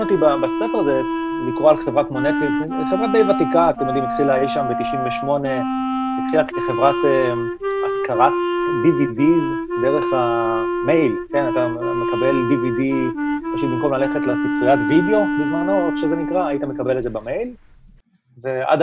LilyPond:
\new Staff \with { instrumentName = "clarinet" } { \time 4/4 \tempo 4 = 113 e'1 | d'4 c'2 ais4~ | ais2~ ais16 c'4.~ c'16~ | c'16 f'2 g'4 f'8.~ |
f'4~ f'16 e'4 f'4.~ f'16~ | f'4~ f'16 e'4 f'4.~ f'16~ | f'16 e'8 d'8 e'4 d'4.~ d'16~ | d'1 | }